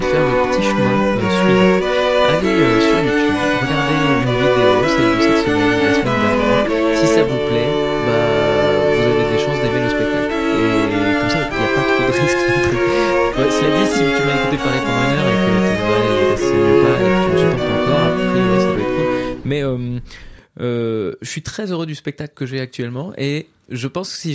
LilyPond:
<<
  \new Staff \with { instrumentName = "violin" } { \time 4/4 \tempo 4 = 99 b'2 cis''4 d''4 | e''4 fis''2 d''4 | e''4 fis''4 e''8 d''8 cis''4 | d''1~ |
d''4 e''4 f''4 g''4 | gis''4 cis''4 dis''4 f''4 | fis''8 f''8 dis''2 cis''4~ | cis''4 d''4 cis''4 b'4 | }
  \new Staff \with { instrumentName = "violin" } { \time 4/4 fis'4 b'4 ais'4 b'4 | a'4. b'8 cis''4 b'4~ | b'8 a'4. b'4 a'4~ | a'1~ |
a'2. c''4~ | c''4 ais'4 gis'2 | cis''2 c''4 gis'4 | ais'8 gis'8 fis'2. | }
  \new Staff \with { instrumentName = "viola" } { \time 4/4 d'2 fis'2 | e'4 d'4 cis'4 fis'4 | e'4 d'8 cis'8 b4 e'4 | fis'1~ |
fis'4 e'4 d'4 g'4 | f'2 dis'4 cis'4~ | cis'4 ais'4 gis'8 fis'8 f'4 | fis'4 b4. ais8 dis'4 | }
  \new Staff \with { instrumentName = "cello" } { \time 4/4 b4 g4 fis4 b4 | cis'4 d'4 ais4 b4 | cis'4 d'4 gis4 a4 | d1 |
d'4 cis'4 d'4 e'4 | f'4 ais4 c'4 cis'8 c'8 | ais8 gis8 fis4 gis4 cis4 | fis8 e8 dis8 e8 fis4 b,4 | }
>>